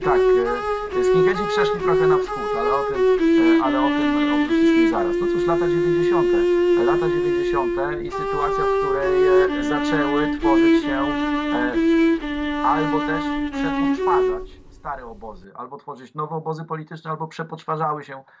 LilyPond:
\new Staff \with { instrumentName = "viola" } { \time 4/4 \tempo 4 = 133 fis'4 gis'4 fis'4 gis'4 | fis'4 gis'4. fis'8 e'4 | d'2 e'4 f'4~ | f'1~ |
f'2 g'2 | fis'4 d'2 e'4 | d'2 e'4 d'4~ | d'2 cis'4 fis'4 | }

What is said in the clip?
Tak, e, skinheadzi przeszli trochę na wschód, ale o tym, e, ale o tym, o tym wszystkim zaraz. No cóż, lata 90. Lata 90. i sytuacja, w której e, zaczęły tworzyć się albo też przepoczwarzać stare obozy, albo tworzyć nowe obozy polityczne, albo przepoczwarzały się